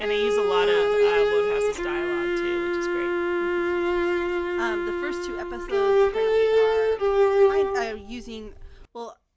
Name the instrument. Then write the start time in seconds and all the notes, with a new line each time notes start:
violin
0.00 G#4
1.77 F4
5.69 G4
6.13 A4
6.98 G4